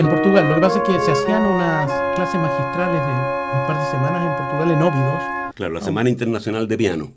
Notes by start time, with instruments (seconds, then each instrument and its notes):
0.00 tuba D#4, trombone F#4, horn A#4, trumpet D#5
0.31 horn C5
0.61 tuba A#3, trombone F4, horn C#5, trumpet C#5
0.96 tuba G#3
1.23 tuba F#3, trombone F#4, trumpet A#5
1.83 tuba C#4, trombone F4, trumpet G#5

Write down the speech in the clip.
En Portugal. Lo que pasa es que se hacían unas clases magistrales de un par de semanas en Portugal, en Óbidos. Claro, la Semana Internacional de Piano.